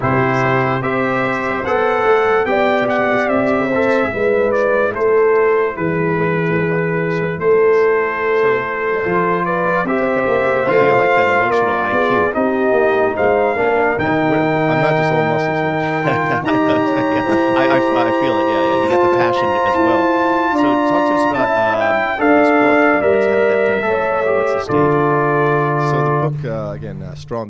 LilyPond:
<<
  \new Staff \with { instrumentName = "trumpet" } { \time 4/4 \tempo 4 = 73 c''4 e''4 fis''4 g''8 fis''8 | e''4. d''8 c''4 b'4~ | b'4 c''2~ c''8 d''8 | e''4 f''4 d''4 dis''4 |
f''4 g''2. | ais''2. a''8 ais''8 | a''4 ais''4 a''8 g''8 f''4 | e''2 d''2 | }
  \new Staff \with { instrumentName = "horn" } { \time 4/4 g'4 c''2 d''4~ | d''8 c''8 b'4 a'4 gis'4~ | gis'4 a'2~ a'8 b'8 | c''2 ais'8 gis'8 g'4 |
c''8 ais'2.~ ais'8 | dis''8 cis''8 c''2.~ | c''4 d''4 e''4 d''4~ | d''4 cis''4 a'2 | }
  \new Staff \with { instrumentName = "trombone" } { \time 4/4 e'4 g'4 a'4 g'4~ | g'8 a'8 e'2.~ | e'2. f'4 | g'4 f'2 dis'4~ |
dis'8 d'8 dis'2~ dis'8 f'8 | g'2. f'4~ | f'2 e'4 a'4 | ais'4 a'8 g'8 f'2 | }
  \new Staff \with { instrumentName = "tuba" } { \time 4/4 c4 c'4 b8 a8 b4 | c'4 gis4 a4 e4~ | e4 a2 f4 | c'8 ais8 a4 ais8 b8 c'8 ais8 |
gis8 ais8 dis2. | dis'4 e'2 f'4 | e'4 d'4 cis'4 d'4 | g4 a4 d2 | }
>>